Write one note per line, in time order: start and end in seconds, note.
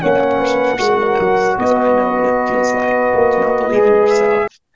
0.00 0.79 A#3
0.00 0.78 C#4
0.00 0.38 C#5
0.00 1.57 F#5
0.38 0.77 B4
0.78 1.18 G#3
0.78 3.70 F#4
0.78 1.57 A#4
1.19 1.57 F#3
1.57 3.13 B3
1.57 4.48 B4
1.57 4.09 D#5
3.14 3.69 A#3
3.69 4.47 G#3
3.69 4.48 G#4
4.09 4.48 E5